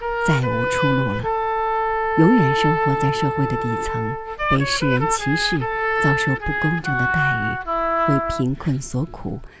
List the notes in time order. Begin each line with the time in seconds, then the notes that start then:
0.00 A#4
0.42 B4
1.23 A4
4.38 D5
4.59 C#5
4.80 B4
4.99 A4
5.18 G#4
5.60 A4
6.40 G#4
6.83 F#4
7.65 E4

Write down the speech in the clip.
再无出路了，永远生活在社会的底层，被世人歧视，遭受不公正的待遇，为贫困所苦，